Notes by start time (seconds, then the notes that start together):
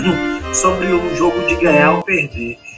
0.00 D4 F4 F5
0.41 C4 G4 C5 D#5
0.60 A#3
0.80 A3 F4 F5
1.02 D#5
1.18 A#3 D5
1.25 A#4
1.61 F3 D#4 A4 C5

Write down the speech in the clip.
sobre o jogo de ganhar ou perder.